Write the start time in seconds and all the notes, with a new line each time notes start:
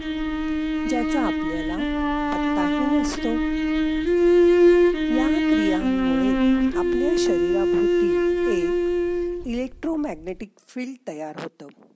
0.00 D#4
1.77 D4
3.17 D#4
4.05 F4
4.93 D#4
5.80 C4
6.73 F4